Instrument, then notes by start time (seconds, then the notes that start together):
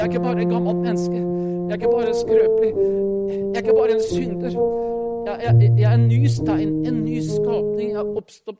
tuba
0.00 F3
1.81 A#3
2.27 A3
2.74 G3
3.63 A3
4.10 F3
4.53 A#3
5.46 A#2
6.38 D#3
7.27 G#3